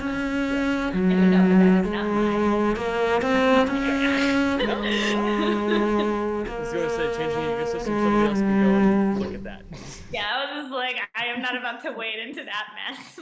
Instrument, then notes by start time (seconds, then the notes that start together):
cello
0.00 C#4
0.93 F#3
1.83 G#3
2.76 A#3
3.21 C4
3.67 C#4
4.61 G#3
6.47 A#3
7.85 G#3
8.30 G3